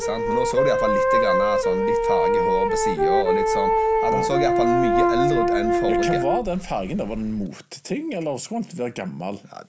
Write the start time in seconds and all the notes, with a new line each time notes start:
0.00 A#4
0.56 C5
1.62 A#4
2.68 A4
2.97 G4
3.24 A4
4.30 F4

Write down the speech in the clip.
sant? Men nå så du iallfall litt, grann, sånn, litt farge i hår på sida, og litt sånn At han så iallfall mye eldre ut enn forrige. Ja, hva var den fargen? Da? Var det en moteting, eller skulle han være gammel?